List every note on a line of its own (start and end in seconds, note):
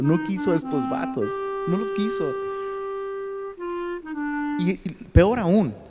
0.00 0.30 D#4
0.33 0.60 D4
0.60 1.18 C4
1.18 3.55 G4
3.56 4.01 F4
4.02 4.13 D#4
4.13 4.73 D4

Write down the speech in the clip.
No quiso a estos vatos. No los quiso. Y peor aún,